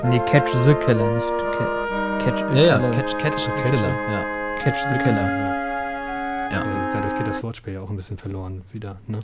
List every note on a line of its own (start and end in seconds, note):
0.00 0.92 A3
0.00 1.87 F4
0.00 0.95 C5
0.00 0.48 F5
0.49 0.93 D#5
0.93 1.41 A#3
0.93 2.77 A#4
0.93 1.86 D5
1.41 1.87 G#3
1.88 2.81 G3
1.88 4.61 D#4
1.88 2.79 D#5
2.77 4.66 G#3
2.77 7.38 G#4
2.77 4.60 C5
4.60 6.45 C#4
4.60 5.99 F5
4.67 6.50 C#4
6.05 6.47 F#5
6.47 7.41 C4
6.47 7.41 D#4
6.47 7.40 G#5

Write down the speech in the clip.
Nee, Catch the Killer, nicht To ca Catch a ja, Killer. Ja, Catch, catch the Killer, ja. Catch the, the Killer. killer ja. ja. Äh, dadurch geht das Wortspiel ja auch ein bisschen verloren wieder, ne?